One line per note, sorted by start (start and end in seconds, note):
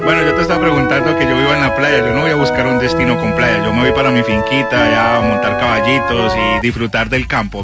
0.00 0.48 E4
0.00 0.48 G#4
0.00 1.43 B4
0.00 0.47 E5
0.48 0.96 D#4
0.48 0.95 F#4
0.48 0.95 F#5
0.95 2.36 E4
0.95 1.42 E4
0.95 1.89 G#5
1.42 1.88 C#4
1.42 2.37 C#5
1.88 2.35 A3
1.88 2.83 F#5
2.36 2.86 B3
2.36 2.83 D#4
2.36 3.79 B4
2.83 3.80 E3
2.83 4.74 E4
2.83 4.25 G#5
3.79 4.72 A3
3.79 4.73 C#5
4.29 5.21 A5
4.72 4.96 D4
4.72 5.68 F#4
4.72 5.68 D5
5.00 5.19 C#4
5.19 5.67 B3
5.19 6.15 G#5
5.67 6.12 C#4
5.67 6.15 F4
5.67 6.62 C#5
6.12 6.60 F#3
6.12 6.37 F#4
6.12 6.62 A#5
6.37 6.61 F4